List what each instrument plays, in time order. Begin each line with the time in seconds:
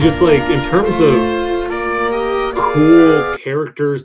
0.00 double bass A#3, viola D4, flute F4, oboe A#4
0.84 double bass A3, viola F4, oboe C5
1.68 double bass A#3, flute A#4, oboe D5
2.10 viola G4, oboe D#5
2.52 viola G#4, flute D5, oboe F5
2.95 double bass B3